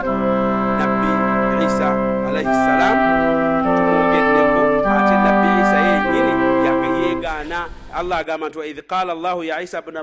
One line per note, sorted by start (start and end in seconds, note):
0.00 3.00 C3
0.00 2.44 G3
0.00 2.43 E4
0.00 2.41 C5
2.43 4.84 C4
2.43 3.62 G4
2.43 3.63 E5
3.04 3.63 E3
3.63 4.23 F3
3.63 4.83 A4
3.63 6.03 D5
4.24 4.83 D3
4.83 6.03 G3
4.83 6.04 B3
4.83 7.23 G4
6.03 7.23 C3
6.03 7.24 E4
6.03 7.23 C5